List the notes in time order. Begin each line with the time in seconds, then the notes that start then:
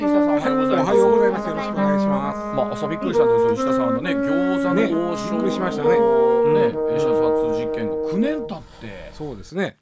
0.00 D4
0.42 C4
0.90 A#3
1.32 G#3
1.75 G3
2.21 G#3
3.12 A#3
3.55 C4
4.02 C#4
4.90 G#3
5.81 A#3
6.71 D#3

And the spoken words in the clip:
石田さんおはようございます、はい、おはようございます。よろしくお願いします。まあ朝びっくりしたんですよ、うん、石田さんあのね餃子の王将の、ね、しましたね。ね、うん、射殺事件が九年経ってそうですね。